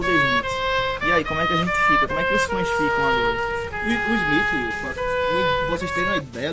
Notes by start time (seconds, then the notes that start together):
0.01 C#5
0.42 C5
0.99 D5
1.25 D#5
1.66 D5
2.08 C5
2.48 A#4
3.71 G#4
4.96 B4
5.79 C#5